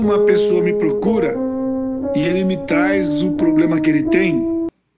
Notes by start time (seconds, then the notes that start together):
0.02 G#3
1.04 A#3
1.34 C4
2.02 C#4
2.68 D4
3.37 D#4
4.05 E4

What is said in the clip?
uma pessoa me procura e ele me traz o problema que ele tem,